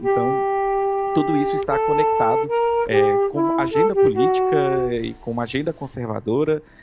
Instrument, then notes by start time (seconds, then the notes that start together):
saxophone
0.00 G4
1.67 A4
2.46 A#4
2.89 G4
3.31 E4
3.71 A4
3.92 G4
4.12 F#4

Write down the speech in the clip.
Então, tudo isso está conectado é, com agenda política e com uma agenda conservadora